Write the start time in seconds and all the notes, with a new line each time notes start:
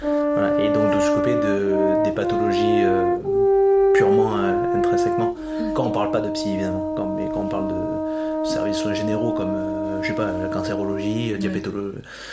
0.01 D4
1.63 D#4
2.14 F4
3.23 G4
4.29 F4
5.35 D#4